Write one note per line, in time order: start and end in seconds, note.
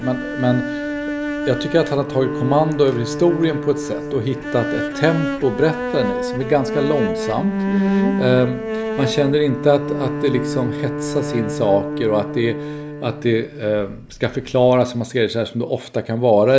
0.00 1.96 D4
1.96 4.42 D3
4.43 4.91 D4
4.91 5.41 C#4
5.41 6.39 B3
6.39 7.35 A3
7.35 8.34 G3
8.39 9.34 A3
9.34 13.76 D3